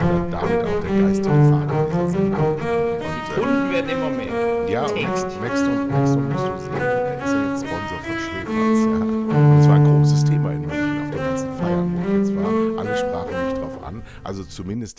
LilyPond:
\new Staff \with { instrumentName = "double bass" } { \time 4/4 \tempo 4 = 140 f4 ais8 gis8 g4 d4 | dis8 f8 g8 dis8 ais4 dis'4 | cis'4 c'4 ais4~ ais16 gis8 fis16~ | fis8. cis'4 cis4 fis4 b16~ |
b8. cis'4 dis'4 e'4 a16~ | a4.~ a16 d2~ d16~ | d4 d'4 c'4 f4 | g4 a4 b4 c'4 | }